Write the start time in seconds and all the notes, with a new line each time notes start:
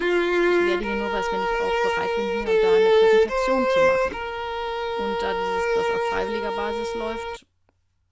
0.00 F4
0.82 A#4
2.45 A4
3.28 C5
4.12 A#4